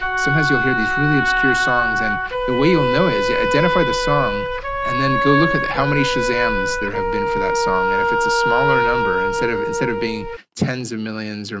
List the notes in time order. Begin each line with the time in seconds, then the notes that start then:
0.00 F#4
2.31 B4
4.63 C#5
5.75 B4
6.92 A#4